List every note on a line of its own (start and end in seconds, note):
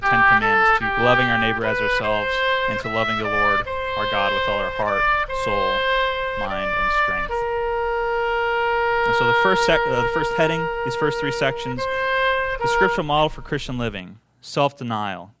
0.02 0.41 G4
0.41 0.80 A4
0.80 1.61 G4
1.62 2.02 B4
2.02 2.83 C5
2.83 3.23 E5
3.23 3.64 D5
3.65 4.86 C5
4.86 5.26 D5
5.28 6.49 C5
6.49 7.29 D5
7.29 11.75 A#4
11.77 12.58 C5
12.59 13.00 A#4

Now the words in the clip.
Ten Commandments, to loving our neighbor as ourselves, and to loving the Lord our God with all our heart, soul, mind, and strength? And so the first, sec- uh, the first heading, these first three sections, the scriptural model for Christian living, self denial.